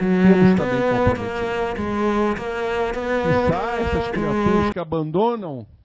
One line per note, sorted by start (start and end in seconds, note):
0.00 0.57 F#3
0.57 1.15 B3
1.15 1.75 A#3
1.76 2.36 G#3
2.37 2.94 A#3
2.94 3.53 B3
3.53 4.13 A#3
4.15 4.72 G#3